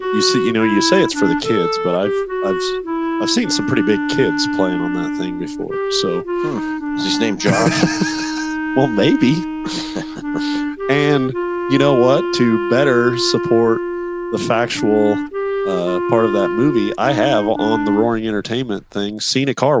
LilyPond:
\new Staff \with { instrumentName = "clarinet" } { \time 4/4 \tempo 4 = 106 fis'4 e'4 d'8 a'4 g'8 | fis'4 e'4 d'2~ | d'2 g'4 f'8 dis'8 | d'4 dis'2.~ |
dis'2 d'4 g'4 | f'1~ | f'2 d'4 g'4 | f'2 dis'4 d'4 | }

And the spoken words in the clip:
You see, you know, you say it's for the kids, but I've I've I've seen some pretty big kids playing on that thing before. So Is his name Josh? well, maybe. and you know what? To better support the factual uh, part of that movie, I have on the Roaring Entertainment thing seen a car